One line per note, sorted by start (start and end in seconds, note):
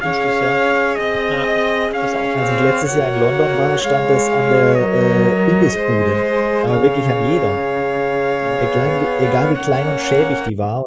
0.00 0.97 C#4
0.00 2.86 G#4
0.00 0.99 C#5
0.00 0.94 F5
0.94 1.91 C4
0.94 1.90 D#5
0.94 1.94 D#5
1.91 2.38 C#4
1.91 5.75 C#5
1.91 2.85 F5
2.38 2.86 C4
2.85 3.81 A#3
2.85 3.82 F#4
2.85 3.81 F#5
3.82 4.78 G#3
3.82 4.77 G#4
3.82 4.74 F5
4.74 5.73 F#3
4.74 5.69 A#4
4.74 6.65 D#5
5.69 6.68 G#3
5.69 9.50 G#4
5.69 6.67 C5
6.67 8.59 C#3
6.67 10.48 C#5
6.67 9.54 F5
8.61 9.55 B3
9.54 10.50 A#3
9.54 10.49 C#4
9.54 10.49 F#5